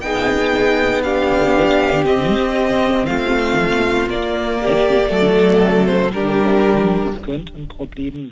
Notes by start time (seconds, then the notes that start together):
0.00 B3 D#4 G#4 G5
1.03 D4 G4 F5
2.04 C4 D#5
3.06 A3 F4 F5
4.07 A#3 D5
4.61 G4
5.07 F#3 A3 A4
5.85 C5
6.12 G3 D4 G4 A#4